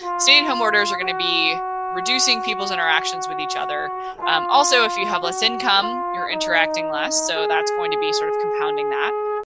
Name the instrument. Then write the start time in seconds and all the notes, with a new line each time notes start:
trombone
0.00 F4
1.00 F#4
4.21 F4
5.22 F#4
5.81 F4
6.30 D#4
7.34 G#4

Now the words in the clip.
stay-at-home orders are going to be reducing people's interactions with each other. Um, also, if you have less income, you're interacting less, so that's going to be sort of compounding that.